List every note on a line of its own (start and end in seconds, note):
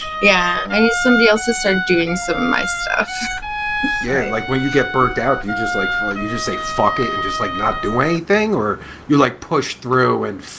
0.00 0.68 D#5
0.69 1.34 F5
1.34 2.02 F#5
2.06 3.06 F5
3.06 3.40 F#5
3.42 4.07 G#5
4.07 5.43 F#5
5.47 6.14 F5
6.14 8.18 D#5